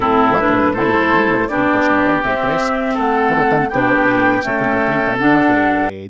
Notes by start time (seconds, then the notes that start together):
0.00 A2 C4 E4 A4
0.38 D4 B4
0.73 A3 E4 A4 C5
1.48 B3 D4 G4 D5
2.23 C4 E5
2.94 A3 A4 F#5
3.69 B3 D4 G4 G5
4.42 A3 C#4 A4
5.18 D4 F#5